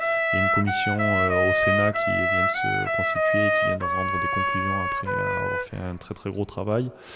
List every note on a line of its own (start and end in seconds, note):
0.00 0.62 E5
0.66 0.97 F#5
0.98 1.29 E5
1.29 1.91 D#5
1.93 2.54 E5
2.54 2.85 F#5
2.86 3.14 E5
3.14 3.77 D#5
3.80 5.05 C#5
5.05 5.68 B4